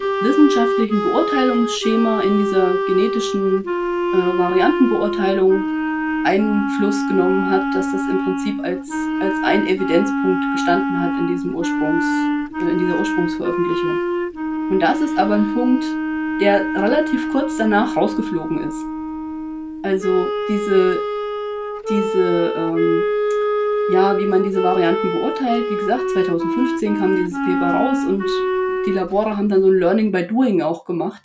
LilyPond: \new Staff \with { instrumentName = "clarinet" } { \time 4/4 \tempo 4 = 66 g'4 gis'4 g'2 | f'2 dis'4 cis'4~ | cis'4.~ cis'16 dis'4 cis'4~ cis'16~ | cis'8. d'4 dis'4 f'4 dis'16~ |
dis'1~ | dis'2 gis'2 | a'4 gis'2 a'4 | gis'8 fis'8 e'8 dis'8 cis'4 fis'4 | }